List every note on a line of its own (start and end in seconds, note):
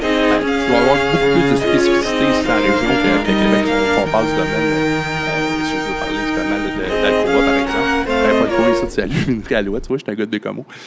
0.00 0.42 C4
0.00 0.40 D#4
0.00 2.43 G#4
0.00 0.40 D#5
0.40 1.61 C#4
0.40 1.20 C#4
0.47 1.59 F5
1.20 1.60 C#3
1.59 2.04 F4
1.59 1.79 D#5
1.65 2.04 C#4
1.84 2.02 C#5
2.02 2.44 C4
2.02 2.84 D#4
2.02 2.42 D#5
2.44 2.66 A#3
2.44 2.84 C5
2.44 3.24 F5
2.66 2.74 G#3
2.74 3.04 A#3
2.84 3.23 D4
2.84 6.87 A#4
3.04 3.25 G#3
3.23 3.63 G3
3.23 3.83 D#4
3.23 3.65 D#5
3.63 4.04 A#3
3.63 4.05 F5
3.83 4.03 D4
4.04 6.02 D#3
4.04 7.26 D#4
4.04 6.87 G5
6.02 6.82 D#4
6.87 7.26 C4
6.87 7.65 G#4
6.87 7.26 D#5
7.26 8.06 C#4
7.26 7.66 C#4
7.26 7.66 F5
7.65 8.06 A#3
7.65 8.05 A#4
7.65 8.06 F#5
8.05 8.46 A3
8.05 8.47 C4
8.05 8.45 C5
8.05 8.29 F5
8.29 8.49 D#5
8.46 8.86 A#3
8.46 8.89 F4
8.46 8.89 A#4
8.46 8.89 C#5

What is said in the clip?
Ben, tu vas avoir beaucoup plus de spécificité ici la région qu'à Québec. Si on, si on parle du domaine, euh, euh, si je veux parler justement d'Alcoa, par exemple, ben, pas Alcoa ici, c'est Aluminerie Alouette. Tu vois, je suis un gars de Bécomo.